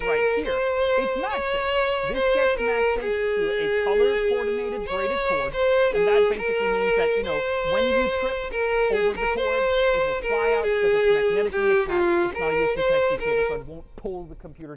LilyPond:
\new Staff \with { instrumentName = "violin" } { \time 4/4 \tempo 4 = 141 ais'4 c''2 cis''4~ | cis''4 c''4 ais'4 gis'4~ | gis'2.~ gis'8 cis''8~ | cis''4 c''4 gis'4 ais'4~ |
ais'4 c''2. | ais'4 gis'8 ais'8 c''2 | ais'4 gis'2 g'4 | f'4 ais'4 c''4 ais'4 | }